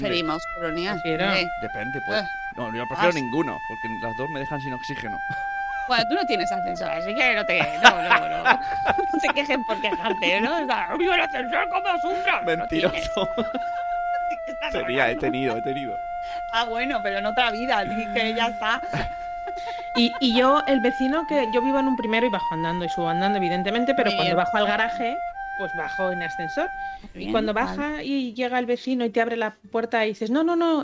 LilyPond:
\new Staff \with { instrumentName = "flute" } { \time 4/4 \tempo 4 = 71 e''4 f''4 g''4 a''4~ | a''2 g''4 f''4 | e''4 f''4 g''4 a''4~ | a''4 g''8 f''4. e''4 |
f''4 e''4 f''2~ | f''1 | g''4 a''4 ais''4 g''4 | f''2 g''2 | }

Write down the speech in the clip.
Preferimos colonias. Prefiero. hombre. Depende, pues. Eh. No, yo prefiero Ah. ninguno, porque las dos me dejan sin oxígeno. Bueno, tú no tienes ascensor, así que no te. No, no, no. No se quejen por quejarte, ¿no? O sea, "Oye, el ascensor. No tienes. Mentiroso. ¿Qué estás Tenía, he tenido, he tenido. Ah, bueno, pero en otra vida, que ya está. Y, y yo, el vecino que yo vivo en un primero y bajo andando y subo andando, evidentemente, pero Muy cuando bien. bajo al garaje, pues bajo en ascensor. Bien, y cuando vale. baja y llega el vecino y te abre la puerta y dices, no, no, no,